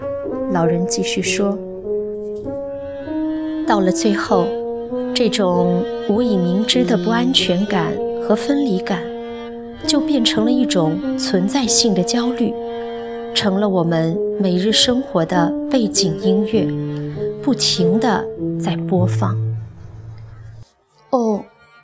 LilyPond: \new Staff \with { instrumentName = "tuba" } { \time 4/4 \tempo 4 = 98 cis'8 c'8 ais4 fis4 gis4 | cis'4 dis'4 e'4 ais4 | b4 ais4 b4 f4 | fis8 gis8 ais2. |
dis'4 d'4 c'4 ais4~ | ais2. gis4 | cis'4 d'4 g8 a8 d4 | gis4 a4 e4 a,4 | }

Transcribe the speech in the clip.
老人继续说：“到了最后，这种无以明知的不安全感和分离感，就变成了一种存在性的焦虑，成了我们每日生活的背景音乐，不停的在播放。”哦。